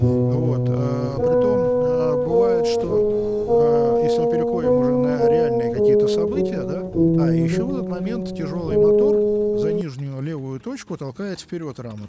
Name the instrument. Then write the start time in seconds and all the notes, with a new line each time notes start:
tuba
0.00 B2
1.17 B3
2.28 A#3
2.89 G#3
3.47 A#3
4.62 B3
5.18 A#3
5.74 G#3
6.34 F#3
6.94 E3
7.50 F#3
8.69 G#3